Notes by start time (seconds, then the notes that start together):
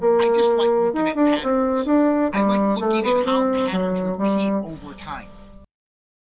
0.00 A#3
0.93 D#4
1.14 D4
1.42 C4
1.85 D4
2.32 G3
2.79 A3
3.02 B3
3.24 C4
3.71 F#3
4.18 G3